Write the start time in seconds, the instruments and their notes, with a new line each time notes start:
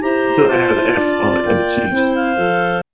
0.00 tuba E4, clarinet G4 C5 A#5
0.47 clarinet F4 A5, tuba F4
0.75 tuba E4
0.93 tuba D4, clarinet D5
1.19 tuba C4
1.44 tuba A#3, clarinet G5
1.90 tuba C4, clarinet E4 C5
2.15 clarinet F5
2.36 tuba F3, clarinet A4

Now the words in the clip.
Until I have the S on the end of Chiefs.